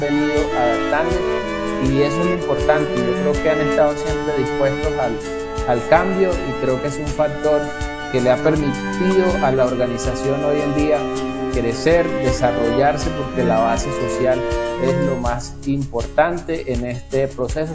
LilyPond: <<
  \new Staff \with { instrumentName = "violin" } { \time 4/4 \tempo 4 = 126 fis''4 e''4 d''2 | cis''4 d''2 e''4 | fis''2. e''4~ | e''2. fis''4~ |
fis''2 g''2 | dis''1~ | dis''4 c''4 d''4 dis''4~ | dis''2 d''4 c''4 | }
  \new Staff \with { instrumentName = "violin" } { \time 4/4 a'2 b'2 | a'1~ | a'1~ | a'1~ |
a'2 b'2 | g'1~ | g'1 | a'8 ais'8 c''4 ais'2 | }
  \new Staff \with { instrumentName = "viola" } { \time 4/4 d'4 e'4 fis'4 e'4~ | e'4 fis'2 cis'4 | d'2. cis'4~ | cis'2. d'4~ |
d'1 | c'1~ | c'4 dis'4 d'4 c'4~ | c'4 f'2. | }
  \new Staff \with { instrumentName = "cello" } { \time 4/4 d'4 cis'4 b8 a8 gis4 | a4 d4 fis4 a4 | d2. a4~ | a2. d'4~ |
d'4 d4 g2 | c'2. c4~ | c4 c'4 b4 c'4 | f8 g8 a4 ais4 f4 | }
>>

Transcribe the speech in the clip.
venido adaptando y eso es lo importante. Yo creo que han estado siempre dispuestos al, al cambio y creo que es un factor que le ha permitido a la organización hoy en día crecer, desarrollarse, porque la base social es lo más importante en este proceso.